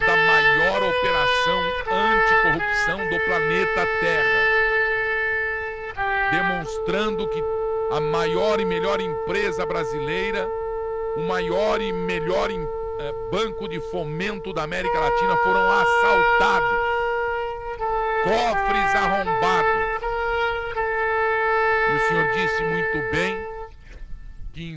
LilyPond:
\new Staff \with { instrumentName = "oboe" } { \time 4/4 \tempo 4 = 81 a'4 b'4. a'4 gis'8 | a'1 | g'4 a'2.~ | a'1~ |
a'1 | ais'1 | a'4 g'4 a'4 ais'4 | a'1 | }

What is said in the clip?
da maior operação anticorrupção do planeta Terra, demonstrando que a maior e melhor empresa brasileira, o maior e melhor empresa é, Banco de Fomento da América Latina foram assaltados. Cofres arrombados. E o senhor disse muito bem que, em